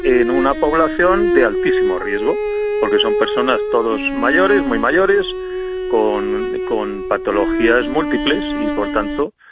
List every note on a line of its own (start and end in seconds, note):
0.00 0.48 F4
0.50 0.99 D#4
1.02 1.50 F4
1.50 1.98 F#4
1.98 3.88 G#4
3.88 4.85 C#4
4.85 7.27 F#4
7.31 7.78 E4
7.78 9.23 D4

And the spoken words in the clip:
en una población de altísimo riesgo, porque son personas todos mayores, muy mayores, con, con patologías múltiples y por tanto